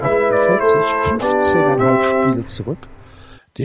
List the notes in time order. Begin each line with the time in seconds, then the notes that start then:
0.00 G#3 E4 B4 E5
0.31 D5
0.60 A3 A4 C5
1.20 B3 D4 G4 D5
1.78 C4 E5